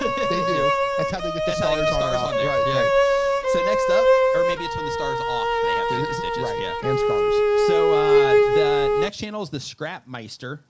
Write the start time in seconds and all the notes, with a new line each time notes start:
0.00 C#5
1.18 D#5
2.31 C#5
3.43 C5
4.56 A#4
6.82 G#4